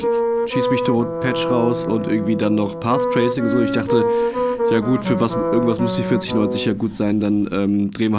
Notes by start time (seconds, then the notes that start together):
0.00 A#3
0.49 B3
0.96 E3
2.86 B3
3.36 C#4
3.86 A#3
4.32 B3
4.57 A#3
4.79 G#3
5.03 F#3
5.28 E3
5.77 F#3
6.24 B2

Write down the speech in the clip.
Schieß mich tot Patch raus und irgendwie dann noch Path Tracing und so. Ich dachte, ja gut, für was irgendwas muss die 4090 ja gut sein, dann ähm, drehen wir